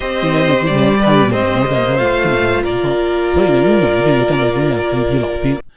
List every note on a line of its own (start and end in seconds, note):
0.00 0.66 C4
0.00 1.97 G4
0.00 0.98 C5
0.00 0.63 D#5
0.66 1.31 G3
0.66 1.32 D5
0.99 1.30 B4
1.30 1.64 C4
1.30 2.62 C5
1.30 1.97 D#5
1.65 1.98 A#3
1.97 2.64 A3
1.97 5.59 F4
1.97 2.63 F5
2.62 5.61 A#3
2.62 5.59 A#4
2.62 5.60 D5